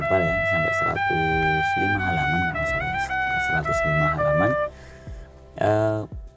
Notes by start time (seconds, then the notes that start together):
0.00 E5
0.95 G5
1.99 F#5
2.54 E5
2.80 F#5
2.93 G5
3.09 F#5
3.64 E5
4.17 D5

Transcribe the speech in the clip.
tebal ya. Sampai 105 halaman kalau nggak salah ya. Sekitar 105 halaman. Uh,